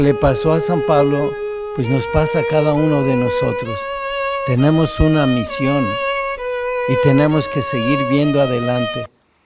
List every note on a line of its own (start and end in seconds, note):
0.02 1.83 G#4
1.83 2.74 A#4
2.75 3.65 B4
3.65 4.56 C#5
4.57 5.48 D#5
5.48 6.37 C#5
6.37 7.28 B4
7.30 8.21 C#5
8.21 9.06 D#5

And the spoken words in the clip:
le pasó a San Pablo, pues nos pasa a cada uno de nosotros. Tenemos una misión y tenemos que seguir viendo adelante.